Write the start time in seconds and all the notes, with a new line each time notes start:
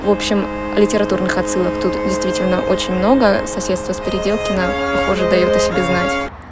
0.00 G#3 D#4 C5 G#5
4.01 G#4 D#5
4.55 C#4 C#5 F5
5.12 G#3 C5 D#5
5.71 C#3 C#5 F5
5.99 C#4